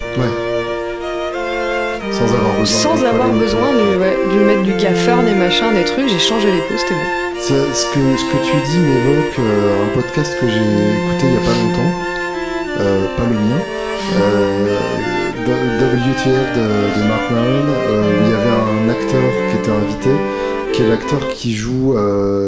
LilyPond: <<
  \new Staff \with { instrumentName = "violin" } { \time 4/4 \tempo 4 = 90 d''4. dis''8 f''4 dis''4~ | dis''4 d''4 c''4 f''4~ | f''4 ais''4 a''4 ais''4~ | ais''2. a''4~ |
a''1 | ais''2 a''4 g''4~ | g''4 f''4 dis''4 d''4 | c''2 b'4 a'8 b'16 c''16 | }
  \new Staff \with { instrumentName = "violin" } { \time 4/4 ais'2 c''4 ais'4 | c''4 ais'4 g'4 a'4 | ais'4 c''2 d''4 | c''4 ais'4 c''2~ |
c''2. d''4~ | d''2 dis''8 f''8 ais'4 | dis''4. d''4 c''4 b'8 | a'2 g'2 | }
  \new Staff \with { instrumentName = "viola" } { \time 4/4 f'2. g'4 | f'2 e'4 f'4~ | f'4 g'4 f'2 | e'4 f'4 g'4 f'4~ |
f'1 | g'2~ g'8 f'8 dis'8 f'8 | dis'8 d'8 c'8 d'8 dis'8 g'8 gis'8 g'16 f'16 | e'4 d'2 e'8 c'8 | }
  \new Staff \with { instrumentName = "cello" } { \time 4/4 ais,4 ais4 a4 g4 | a4 ais4 c'4 f4 | d'4 e'4 f'4 ais4 | c'4 d'4 e'4 f'4 |
f2 f'8 e'8 d'8 c'8 | ais8 a8 g4 c'8 d'8 dis'8 d'8 | c'8 ais8 a8 b8 c'4 f8 g8 | a8 g8 fis8 d8 g8 a8 c'8 a8 | }
>>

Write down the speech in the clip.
Ouais. Sans avoir besoin Sans avoir besoin du, ouais, du mettre du gaffeur, des machins, des trucs. J'ai changé les pots, c'était bon. Ça, ce, que, ce que tu dis m'évoque euh, un podcast que j'ai écouté il y a pas longtemps, euh, pas le mien, euh, WTF de, de Mark Maron, euh, où il y avait un acteur qui était invité, qui est l'acteur qui joue